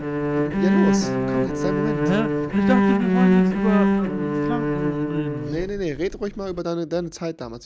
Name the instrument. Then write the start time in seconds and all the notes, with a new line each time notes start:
cello
0.00 D3
0.53 G3
1.01 C3
1.47 D3
2.52 G3
3.00 F#3
3.54 G3
4.07 D3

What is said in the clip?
Ja, los. Komm, jetzt dein Moment. Hä? Ich dachte, wir wollen jetzt über ähm, Flanken reden. Nee, nee, nee. Red ruhig mal über deine, deine Zeit damals.